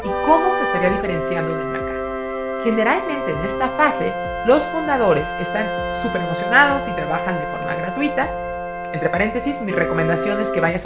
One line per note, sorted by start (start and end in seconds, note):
0.00 1.02 B3
0.00 4.09 G4
0.00 1.02 D5
0.00 1.03 G5
1.03 3.04 C4
1.03 10.70 C5
1.03 3.58 E5
3.04 4.06 C3
3.58 9.68 F5
4.09 9.68 F3
4.09 9.67 A4
9.67 10.70 C4
9.67 10.69 G4
9.67 10.71 E5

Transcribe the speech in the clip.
y cómo se estaría diferenciando del mercado. Generalmente en esta fase, los fundadores están súper emocionados y trabajan de forma gratuita. Entre paréntesis, mi recomendación es que vayas